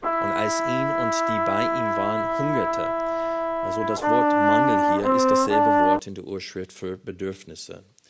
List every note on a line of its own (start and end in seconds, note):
0.03 4.01 E4
4.01 5.01 D4
5.02 5.49 C4
5.49 5.99 D4